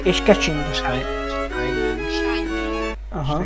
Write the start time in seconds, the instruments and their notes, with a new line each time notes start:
0.00 cello A#3, viola C#4, violin C#5 F#5
0.48 cello C4, viola G#4, violin D#5
1.01 cello C#4, violin E5
1.24 violin C#5
1.49 cello D#4, viola F#4, violin B4 F#5
1.74 violin A4
1.95 cello E4, viola E4, violin G#4 G#5
2.44 cello A3, violin C#5 F#5
2.72 violin G#5
2.81 violin A5